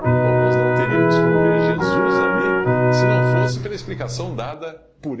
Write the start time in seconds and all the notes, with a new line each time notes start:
0.00 B2 D#4 F#4 B4
0.87 E3 E4 G#4
1.32 D#4
1.77 F#3 C#4 F#4 A#4
2.64 B2 D#4 B4